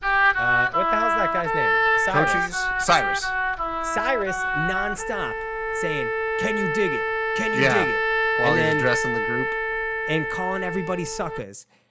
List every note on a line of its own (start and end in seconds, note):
0.02 0.34 G4
0.34 0.69 F#4
0.72 1.44 E4
1.44 2.12 A4
2.12 2.48 G4
2.52 2.86 F#4
2.86 3.21 G4
3.21 3.56 F#4
3.57 4.25 E4
4.25 4.96 F#4
4.97 11.40 A4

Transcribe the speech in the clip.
Uh, what the hell's that guy's name? Cyrus. Coaches? Cyrus. Cyrus nonstop saying, "Can you dig it? Can you Yeah. dig it?" While and he's then addressing the group. and calling everybody suckers.